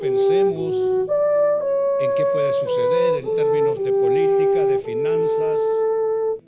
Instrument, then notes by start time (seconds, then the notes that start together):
horn
0.00 G4
0.55 F#4
1.08 D5
1.60 C#5
2.65 B4
3.23 A4
3.75 G4
4.84 A4